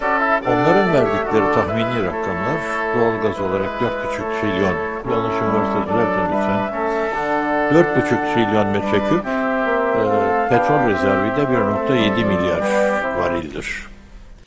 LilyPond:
<<
  \new Staff \with { instrumentName = "flute" } { \time 4/4 \tempo 4 = 143 d''8 e''8 fis''4 e''4 d''4 | e''4 cis''2. | b'2 cis''2 | a'2 d''4 e''4~ |
e''4 fis''2.~ | fis''4 d''4 e''2 | f''2 e''2~ | e''4 d''2 c''4 | }
  \new Staff \with { instrumentName = "oboe" } { \time 4/4 a'4 d''4. cis''8 a'4 | b'4 a'2. | b'2 a'2 | e'2 a'4 b'4 |
a'1~ | a'4 b'4 g'2 | a'4 g'2. | a'2 g'2 | }
  \new Staff \with { instrumentName = "trombone" } { \time 4/4 fis'8 e'8 a'4~ a'16 g'8. fis'4 | e'1~ | e'1 | cis'2 d'2 |
cis'4 d'2.~ | d'2 c'2~ | c'4 d'4 c'2~ | c'2 b4 e'4 | }
  \new Staff \with { instrumentName = "bassoon" } { \time 4/4 cis'4 d'4 a4 d4 | gis4 a2. | gis2 a2 | a,4 g4 fis4 g4 |
a4 d2.~ | d4 g4 c'4 ais4 | a4 b4 c'4. b8 | a8 g8 f4 g4 c4 | }
>>